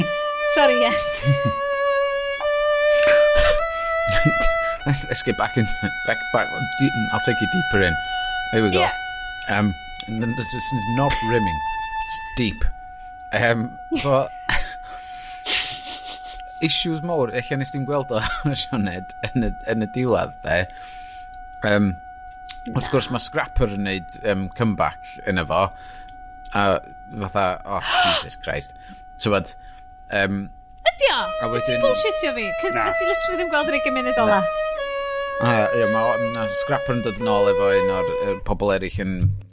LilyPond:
\new Staff \with { instrumentName = "violin" } { \time 4/4 \tempo 4 = 50 d''4 cis''4 d''4 e''4 | fis''1~ | fis''8 a''2 fis''4.~ | fis''1~ |
fis''1~ | fis''1~ | fis''2 dis''4 e''4 | dis''4 cis''2 b'4 | }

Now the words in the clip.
Sorry, yes. let's, let's get back into back back. Deep, I'll take you deeper in. Here we go. Yeah. Um, and then this is not rimming, it's deep. Um, so, issues mawr, eich nes ti'n gweld o, Sioned, yn y, yn y diwedd, de. Um, yeah. wrth gwrs, mae Scrapper yn neud um, comeback yn efo. A fatha, oh, Jesus Christ. Tybod, um, Ydy o? A wedyn... Ti'n bullshitio fi? Cys nes i literally ddim gweld yr y munud ola. A, ah, ie, mae Scrapper yn dod yn ôl efo un o'r er, pobl eraill yn